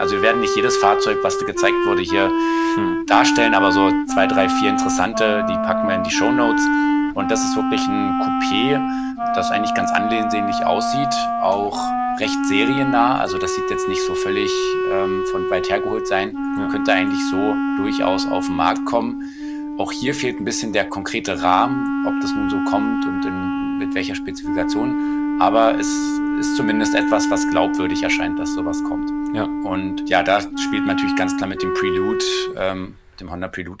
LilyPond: \new Staff \with { instrumentName = "clarinet" } { \time 4/4 \tempo 4 = 59 g'4. f'8 e'4 d'4 | c'4 a4 d'4 c'4~ | c'4 ais2~ ais8 b8 | cis'4 fis'2. |
cis'2. d'4~ | d'4 cis'2. | d'1~ | d'2 cis'4 fis'4 | }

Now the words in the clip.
Also wir werden nicht jedes Fahrzeug, was da gezeigt wurde, hier hm. darstellen, aber so zwei, drei, vier interessante, die packen wir in die Shownotes. Und das ist wirklich ein Coupé, das eigentlich ganz ansehnlich aussieht, auch recht seriennah. Also das sieht jetzt nicht so völlig ähm, von weit hergeholt sein. Ja. Könnte eigentlich so durchaus auf den Markt kommen. Auch hier fehlt ein bisschen der konkrete Rahmen, ob das nun so kommt und in, mit welcher Spezifikation. Aber es ist zumindest etwas, was glaubwürdig erscheint, dass sowas kommt. Ja. Und ja, da spielt man natürlich ganz klar mit dem Prelude, ähm, dem Honda Prelude.